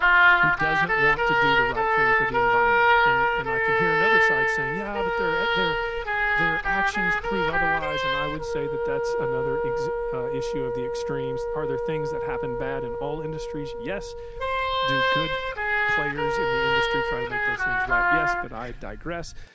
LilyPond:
\new Staff \with { instrumentName = "oboe" } { \time 4/4 \tempo 4 = 104 f'4 g'8 a'8 ais'4 a'4 | ais'2 a'2~ | a'8 ais'2 gis'4 g'8 | gis'8 ais'8 g'8 c''4 ais'4.~ |
ais'1~ | ais'1~ | ais'4 c''2 gis'4 | ais'2 gis'8 fis'8 f'4 | }